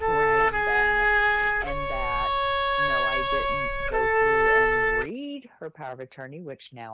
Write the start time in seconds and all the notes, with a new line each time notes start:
0.00 A4
0.51 G#4
1.66 C#5
3.92 A4